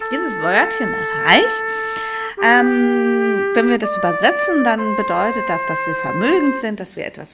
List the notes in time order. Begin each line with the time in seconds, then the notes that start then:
0.00 A4
2.37 G4
3.82 D5
4.77 C5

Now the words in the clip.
Dieses Wörtchen reich ähm, wenn wir das übersetzen, dann bedeutet das, dass wir vermögend sind, dass wir etwas